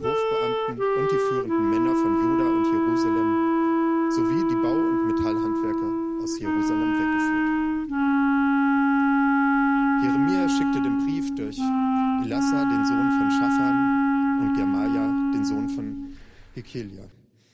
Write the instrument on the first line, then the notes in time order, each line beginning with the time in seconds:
clarinet
0.00 A4
0.77 G4
1.45 E4
6.41 D#4
7.86 C#4
11.54 C4
12.27 C#4